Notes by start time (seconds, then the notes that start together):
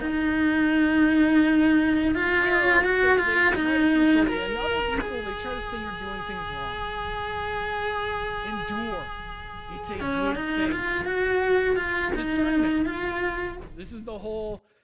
0.00 D#4
2.15 F4
2.83 F#4
3.18 F4
3.55 D#4
4.26 A#4
5.01 G#4
10.00 C#4
10.35 D#4
10.71 F4
11.05 F#4
11.76 F4
12.15 D#4
12.85 F4